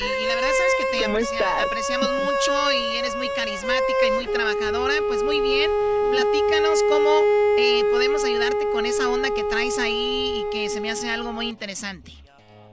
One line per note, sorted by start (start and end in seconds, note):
0.00 1.17 C5
1.21 3.62 C#5
3.62 4.23 C5
4.26 11.51 G#4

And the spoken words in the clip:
y, la verdad sabes que te apreciamos mucho y eres muy carismática y muy trabajadora, pues muy bien, platícanos cómo eh, podemos ayudarte con esa onda que traes ahí y que se me hace algo muy interesante.